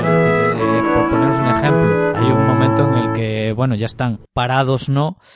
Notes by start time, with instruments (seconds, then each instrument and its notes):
0.00 double bass E3, horn B3, clarinet G#4, trumpet E5
0.57 double bass A3, horn C#4, clarinet E4, trumpet C#5
0.82 double bass B3, horn D4
1.07 double bass C#4, horn E4, trumpet A4
1.36 double bass A3, clarinet A4
1.63 double bass E3, clarinet G#4, trumpet B4
1.90 horn D4
2.15 double bass A2, horn C#4, clarinet E4, trumpet A4